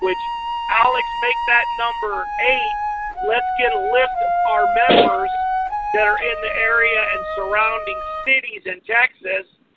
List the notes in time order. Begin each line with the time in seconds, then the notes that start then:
0.00 A#5
2.10 G#5
3.15 F#5
4.15 F5
5.16 F#5
5.69 G#5
6.20 D#5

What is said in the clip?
Which, Alex, make that number eight. Let's get a list of our members that are in the area and surrounding cities in Texas.